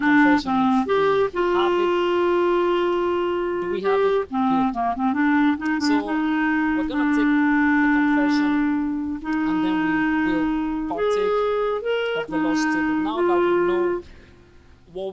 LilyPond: \new Staff \with { instrumentName = "clarinet" } { \time 4/4 \tempo 4 = 137 d'4 c'4 g'4 f'4~ | f'1~ | f'8. g'4 c'4 ais8 c'8 d'16~ | d'8. dis'8 d'8 dis'2 d'16~ |
d'1~ | d'4 dis'2.~ | dis'4 gis'2 ais'4 | dis'2 f'2 | }